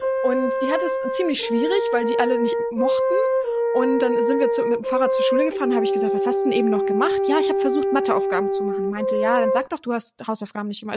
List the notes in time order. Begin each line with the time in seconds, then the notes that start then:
0.00 C5
1.39 A#4
2.76 C5
3.44 A#4
4.83 C5
5.50 G4
8.97 C5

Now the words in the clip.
Und die hat es ziemlich schwierig, weil die alle nicht mochten. Und dann sind wir zu, mit dem Fahrrad zur Schule gefahren, habe ich gesagt, was hast du denn eben noch gemacht? Ja, ich habe versucht, Matheaufgaben zu machen. Ich meinte, ja, dann sag doch, du hast Hausaufgaben nicht gemacht.